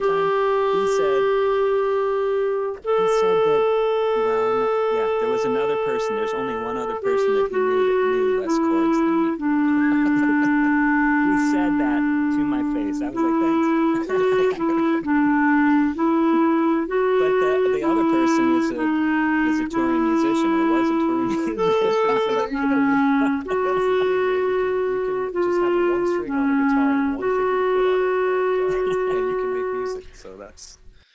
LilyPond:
\new Staff \with { instrumentName = "clarinet" } { \time 4/4 \tempo 4 = 64 g'2. a'4~ | a'2.~ a'8 g'8 | fis'4 e'4 d'2~ | d'2 e'4 fis'8 e'8 |
d'4 e'4 fis'4 e'4 | dis'4 e'2 a'4 | cis'4 fis'2 f'4 | cis'4 fis'2. | }